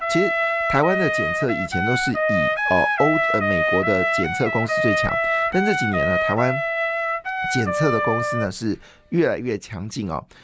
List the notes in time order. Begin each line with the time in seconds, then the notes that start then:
0.00 E5
0.82 D#5
1.48 E5
1.71 F#5
2.14 D#5
2.56 G#5
2.97 E5
3.40 D#5
3.82 E5
4.24 F#5
4.45 E5
4.68 D#5
5.08 E5
5.52 F#5
5.92 D#5
6.37 E5
7.24 F#5
7.65 D5